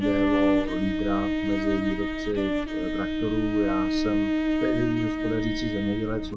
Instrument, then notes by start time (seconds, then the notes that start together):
viola
0.00 D4
0.66 D#4
2.35 D4
2.66 D#4